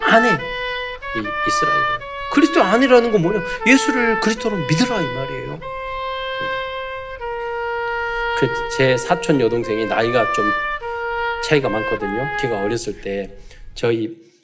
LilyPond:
\new Staff \with { instrumentName = "oboe" } { \time 4/4 \tempo 4 = 150 a'4 b'4. cis''8 d''4~ | d''4 cis''2. | b'4 a'2 b'4~ | b'2 c''2~ |
c''2 ais'2~ | ais'1 | c''4 d''2 ais'4~ | ais'4 c''4 gis'2 | }